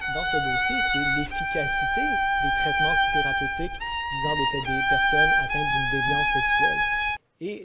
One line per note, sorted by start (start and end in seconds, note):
0.00 1.27 F#5
1.30 3.80 G5
3.80 4.64 A#5
4.64 5.49 G5
5.49 7.17 G#5